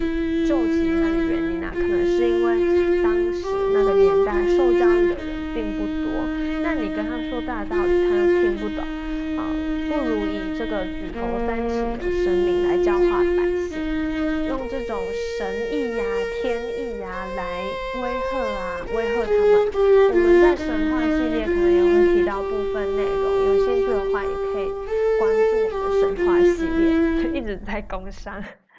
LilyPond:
\new Staff \with { instrumentName = "viola" } { \time 4/4 \tempo 4 = 70 e'2 f'2 | g'4 f'4 dis'2~ | dis'4 f'4 dis'2~ | dis'4 ais4 f'2 |
dis'4 ais'2. | c''2 ais'8 gis'8 g'8 f'8 | dis'4 f'4 g'2~ | g'4 a'4 g'8 f'8 e'4 | }